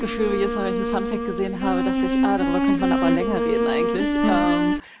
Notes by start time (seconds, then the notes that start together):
0.00 A#3
1.60 C4
2.38 C#4
2.79 C4
3.19 A#3
3.98 D4